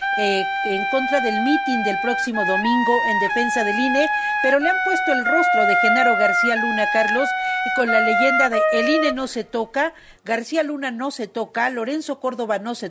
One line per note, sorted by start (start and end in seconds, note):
0.00 2.28 G5
2.32 2.63 G#5
2.63 3.28 A#5
3.28 4.59 G#5
4.60 5.24 F#5
5.24 6.54 F5
6.54 7.18 G#5
7.18 7.83 F#5
7.86 8.51 F5
8.52 9.17 D#5